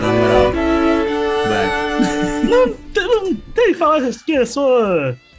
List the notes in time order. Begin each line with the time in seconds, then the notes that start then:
0.00 B3 F#4 B4 D5
0.52 C#4 E4 A4 E5
1.06 D4 F#5